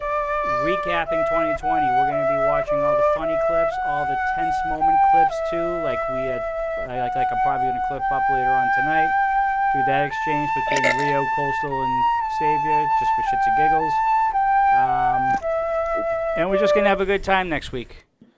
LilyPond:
\new Staff \with { instrumentName = "flute" } { \time 4/4 \tempo 4 = 113 d''2 e''4 fis''4 | e''4 d''4 e''4 fis''4~ | fis''4 g''4 e''2~ | e''4 fis''2 g''4~ |
g''2. a''4~ | a''2 ais''4 a''4~ | a''4 g''4 a''4 g''4 | fis''8 g''8 e''2 d''4 | }